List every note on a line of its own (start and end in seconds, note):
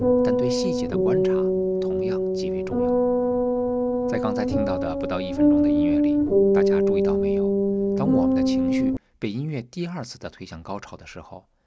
0.00 0.90 B3
0.91 2.70 F#3
2.71 4.50 B3
4.50 5.36 C#4
5.36 6.26 D4
6.29 8.05 G3
8.05 8.94 C4